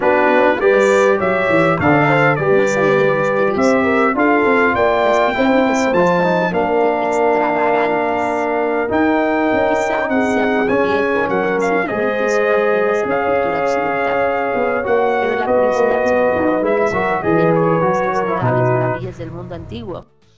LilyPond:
<<
  \new Staff \with { instrumentName = "trumpet" } { \time 4/4 \tempo 4 = 101 b'4 d''4 e''4 f''4 | d''2 e''4 f''4 | g''2 a''4 f''4~ | f''2. g''4~ |
g''4 fis''4 gis''4 fis''8 f''8 | dis''2 f''2~ | f''4 fis''4 dis''2 | e''4 dis''8 cis''4. b'4 | }
  \new Staff \with { instrumentName = "horn" } { \time 4/4 fis'4 b'4 cis''4 d''8 c''8 | b'2 c''8 ais'8 a'4 | d''4 c''2 ais'4~ | ais'1~ |
ais'4 gis'2 ais'4 | c''2 cis''2~ | cis''2 b'2~ | b'8 ais'8 b'4. ais'8 fis'4 | }
  \new Staff \with { instrumentName = "trombone" } { \time 4/4 d'4 g'2 a'4 | g'2. f'4~ | f'4 e'4 f'8 dis'8 d'4~ | d'2. dis'4~ |
dis'2 cis'2 | gis'1~ | gis'4 fis'2. | e'8 fis'8 gis'4 fis'8. e'16 dis'4 | }
  \new Staff \with { instrumentName = "tuba" } { \time 4/4 b4 g4 fis8 e8 d4 | g2 c'4 d'8 c'8 | ais4 c'4 f4 ais4~ | ais2. dis'4 |
cis'4 c'4 cis'4 fis4 | gis2 cis'2~ | cis'8 b8 ais4 b8 ais8 b8 dis'8 | gis8 fis8 e4 fis4 b,4 | }
>>